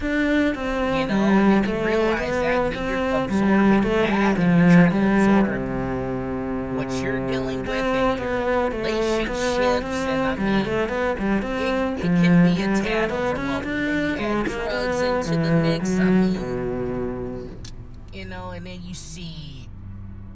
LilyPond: \new Staff \with { instrumentName = "cello" } { \time 4/4 \tempo 4 = 110 d'4 c'4 g4 a4 | b4 c'4 g4 a8 g8 | f4 g4 c2~ | c2 c'4 b4 |
a4 b4 c'4 g8 a8 | b8 g8 c'4 f4 g8 a8 | b8 cis'8 d'4 gis8 ais8 b4 | e4 fis4 b,2 | }